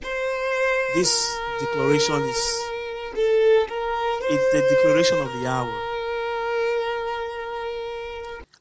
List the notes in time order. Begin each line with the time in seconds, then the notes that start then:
0.03 C5
1.03 A#4
3.15 A4
3.68 A#4
4.21 C5
5.25 A#4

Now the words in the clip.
This declaration is it's the declaration of the hour.